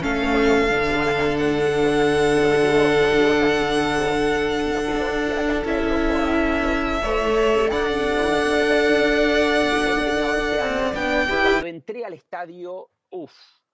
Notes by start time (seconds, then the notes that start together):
0.00 A3 C#4 A4 F5
0.69 D3 D4
1.37 F#5
4.94 D4
5.64 C#4 E4 E5
7.02 A3 A4 C#5
7.70 D4 D5 F#5
10.59 C4
10.93 B3 D4 G5
11.27 E4 G4 B4